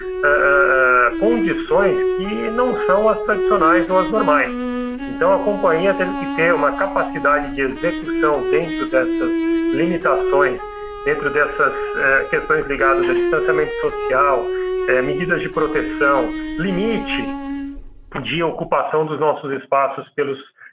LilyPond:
\new Staff \with { instrumentName = "viola" } { \time 4/4 \tempo 4 = 108 fis'2 e'4 fis'4 | gis'2 fis'8 e'8 dis'8 cis'8 | b4 cis'2.~ | cis'2 dis'8 e'8 fis'8 dis'8 |
e'2 fis'4 gis'4~ | gis'2. f'4 | fis'8 ais'8 gis'8 fis'2~ fis'8 | dis'2 cis'2 | }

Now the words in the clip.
uh, condições que não são as tradicionais ou as normais. Então, a companhia teve que ter uma capacidade de execução dentro dessas limitações, dentro dessas uh, questões ligadas a distanciamento social, medidas de proteção, limite de ocupação dos nossos espaços pelos